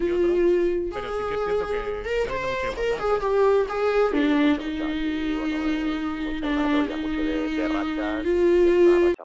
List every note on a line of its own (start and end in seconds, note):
0.00 0.91 F4
0.91 2.05 G#4
2.05 2.28 A#4
2.29 2.74 C5
2.76 2.99 A#4
2.99 3.20 G#4
3.20 3.66 G4
3.68 4.12 G#4
4.12 4.58 D4
4.59 6.42 D#4
6.42 6.88 D4
6.89 8.24 D#4
8.24 9.14 F4